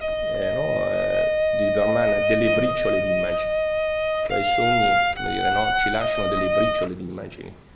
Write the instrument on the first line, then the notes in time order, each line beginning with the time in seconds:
violin
0.00 D#5
4.29 F5
5.15 F#5
6.00 D#5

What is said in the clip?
eh, no? Eh, di Lieberman, delle briciole di immagini, cioè i sogni come dire, no? ci lasciano delle briciole di immagini,